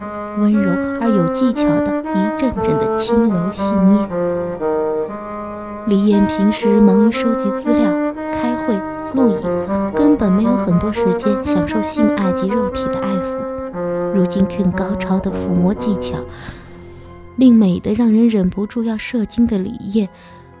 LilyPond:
\new Staff \with { instrumentName = "bassoon" } { \time 4/4 \tempo 4 = 118 gis4 cis'4 c'4 d'4 | dis'4 a4 ais8 gis8 g4 | f4 dis4 gis2 | dis'4 ais4 c'4 d'4 |
dis'2 dis8 f8 g8 dis8 | gis8 g8 gis8 ais8 c'8 d'8 dis'8 d'8 | c'8 b8 c'2 f4~ | f4 fis4 fis,4 b,4 | }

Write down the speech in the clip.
温柔而有技巧的一阵阵的轻柔细捏。李艳平时忙于收集资料、开会、录影，根本没有很多时间享受性爱及肉体的爱抚，如今更高超的抚摸技巧。令美的让人忍不住要射精的李艳，